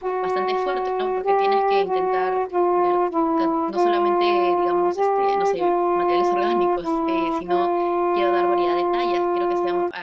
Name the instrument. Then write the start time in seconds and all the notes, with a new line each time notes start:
saxophone
0.01 F#4
1.23 G4
1.84 F#4
2.49 F4
3.10 E4
3.71 F4
4.94 G4
5.55 F4
6.80 E4
7.43 F4